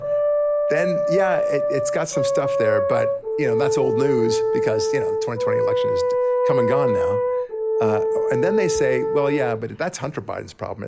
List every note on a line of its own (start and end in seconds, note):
0.00 2.11 D5
2.11 3.19 C#5
3.22 5.34 A4
5.34 7.48 B4
7.49 9.63 A4